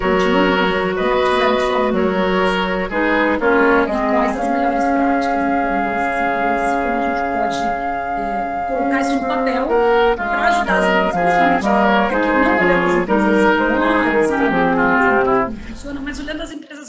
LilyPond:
<<
  \new Staff \with { instrumentName = "flute" } { \time 4/4 \tempo 4 = 124 cis''2 dis''2 | cis''2 b'4 cis''4 | dis''4 f''2.~ | f''1~ |
f''1 | fis''4 f''4 dis''4 f''4 | dis''8 cis''8 c''4 cis''4 ais'4 | c''4 ais'4 gis'4 g'4 | }
  \new Staff \with { instrumentName = "oboe" } { \time 4/4 ais'2 b'2 | ais'2 gis'4 f'4 | gis'1~ | gis'1~ |
gis'1 | ais'4 f'4 ais'4 gis'4 | ais'4 gis'2 ais'4~ | ais'8 gis'4 g'4 f'4 e'8 | }
  \new Staff \with { instrumentName = "clarinet" } { \time 4/4 fis'1~ | fis'2 dis'4 cis'4 | c'4 cis'2.~ | cis'1~ |
cis'1~ | cis'2.~ cis'8 c'8 | ais4 dis'4 f'4 dis'4~ | dis'4. cis'8 c'2 | }
  \new Staff \with { instrumentName = "bassoon" } { \time 4/4 fis2 b2 | fis2 gis4 ais4 | gis4 cis'2. | cis1~ |
cis2 cis'4 c'4 | ais4 gis4 fis4 f4 | g4 gis4 f4 g4 | gis4 dis4 f4 c4 | }
>>